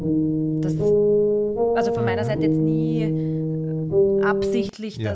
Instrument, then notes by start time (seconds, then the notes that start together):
tuba
0.00 D#3
0.79 G#3
1.56 A#3
2.34 D#3
3.90 G3